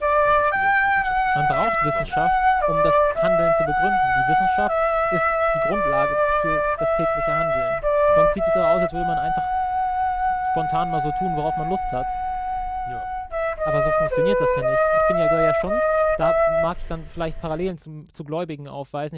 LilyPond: \new Staff \with { instrumentName = "flute" } { \time 4/4 \tempo 4 = 115 d''4 g''4 fis''4 e''4 | fis''4 d''4 e''4 fis''4~ | fis''4 e''2 d''4~ | d''4 e''2 d''4 |
e''4 fis''2.~ | fis''1~ | fis''4. e''8 dis''4 b'4 | dis''4 e''4 dis''4 e''4 | }